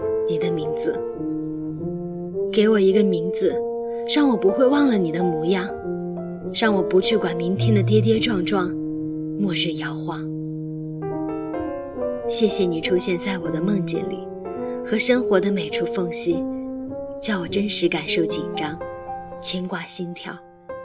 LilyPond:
\new Staff \with { instrumentName = "tuba" } { \time 4/4 \tempo 4 = 103 a4 ais4 dis4 f4 | g4 a4 ais2~ | ais2 f4 fis8 gis8 | ais4 ais,4 dis2~ |
dis2. dis'4 | cis'8 b8 ais4 b4 e4 | fis4 b4 gis4 ais4 | c'4 cis'4 fis4 gis4 | }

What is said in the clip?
你的名字，给我一个名字，让我不会忘了你的模样，让我不去管明天的跌跌撞撞，末日摇晃。谢谢你出现在我的梦境里，和生活的每处缝隙，叫我真实感受紧张、牵挂、心跳。